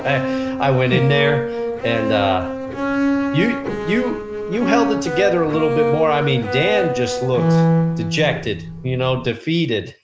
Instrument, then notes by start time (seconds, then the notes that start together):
double bass
0.00 C4
0.89 A#3
1.80 C4
2.73 C#4
3.67 G#3
4.59 C#4
5.04 B3
5.51 A#3
6.43 B3
7.36 E3